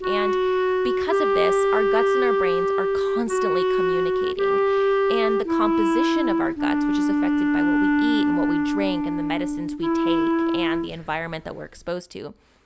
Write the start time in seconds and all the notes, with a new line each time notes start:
0.00 F#4
1.07 G4
3.26 F#4
4.35 G4
5.44 E4
6.55 D4
9.78 E4